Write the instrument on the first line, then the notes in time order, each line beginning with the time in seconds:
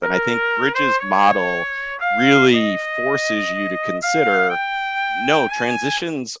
trumpet
0.02 A#4
0.74 C5
0.99 C#5
2.00 F5
2.52 D#5
4.01 F5
4.50 G5
5.49 G#5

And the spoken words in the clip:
And i think bridges model really forces you to consider no, transitions